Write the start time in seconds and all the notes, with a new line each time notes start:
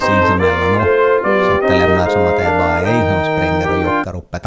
0.00 C4 D#4 G4 C5
0.20 A4
0.38 A#3 F4 A#4 D5
0.79 A3 C5
1.23 B3 G4 D5
1.61 C4 D#4 D#5
1.84 A#3
2.04 G#3 C5 F5
2.42 A#3 D4 A#4
2.83 D#3 D#4 G5
3.64 D#4 G4
3.84 D4 F4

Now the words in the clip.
sinsemellan och Sånt det lämnar som att det är bara en som springer och jockar upp ett